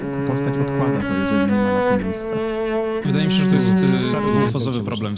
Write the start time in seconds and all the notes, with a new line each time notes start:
0.00 C#3
1.01 C#4
1.49 B3
2.01 A3
3.04 F#3
4.01 G#3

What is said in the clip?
postać odkłada to, jeżeli nie ma na to miejsca. Wydaje mi się, że to jest y, dwufazowy problem.